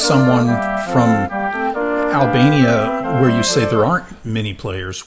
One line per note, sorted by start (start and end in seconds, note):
0.00 0.23 A#3
0.00 0.22 D4
0.00 0.45 F4
0.00 0.43 D5
0.23 0.45 A3
0.23 0.40 C4
0.40 0.84 G3
0.40 0.83 A#3
0.40 0.88 G4
0.47 0.86 E5
0.84 1.27 F3
0.84 1.28 C4
0.84 1.28 A4
0.84 1.29 F5
1.28 1.51 G3
1.28 1.49 A#3
1.28 1.72 G4
1.34 1.74 G5
1.51 1.73 A3
1.51 1.74 C4
1.73 2.15 A#3
1.73 2.59 D4
1.73 2.16 F4
1.73 2.14 D5
2.14 2.58 B3
2.14 3.02 G4
2.14 2.57 F5
2.59 3.45 C4
2.59 2.81 C4
2.59 3.04 E5
2.85 3.02 B3
3.02 3.24 A3
3.02 3.88 C5
3.02 3.24 F5
3.24 3.46 G3
3.24 3.46 E5
3.46 3.89 F3
3.46 3.92 A4
3.46 3.89 D5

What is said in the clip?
someone from Albania, where you say there aren't many players,